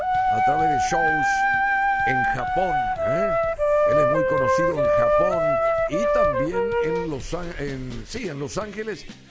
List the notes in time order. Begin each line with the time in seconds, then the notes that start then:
0.00 F#5
0.89 G5
2.36 F#5
2.96 E5
3.58 D5
4.13 C5
4.75 D5
5.30 E5
5.91 D5
6.33 C5
6.51 A#4